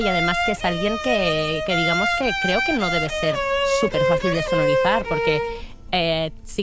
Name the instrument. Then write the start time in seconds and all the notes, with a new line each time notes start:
violin
0.00 F5
0.60 D#5
1.68 F5
2.23 G5
2.80 F5
3.08 D#5
3.34 C#5
3.92 C5
4.21 C#5
4.34 D#5
4.47 C5
5.04 A#4